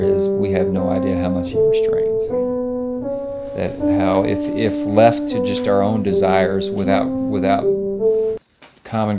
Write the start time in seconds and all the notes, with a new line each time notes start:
0.00 G3
0.74 C4
1.52 A3
2.29 B3
3.01 C#4
3.79 D4
5.30 B3
6.08 G3
6.83 C4
7.61 G3
7.99 A3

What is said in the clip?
is we have no idea how much he restrains. That how if if left to just our own desires without without common